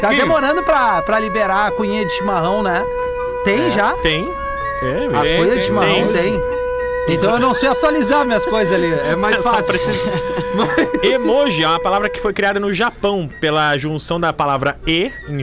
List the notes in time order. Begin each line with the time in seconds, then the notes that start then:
0.00 C#5
1.66 B4
4.10 C#5
4.93 B4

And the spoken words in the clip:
Tá demorando pra, pra liberar a cunha de chimarrão, né? Tem É, já? Tem. É, A Tem, cunha tem, de chimarrão tem. tem. Então eu não sei atualizar minhas coisas ali. É mais fácil. Emoji é uma palavra que foi criada no Japão pela junção da palavra e, em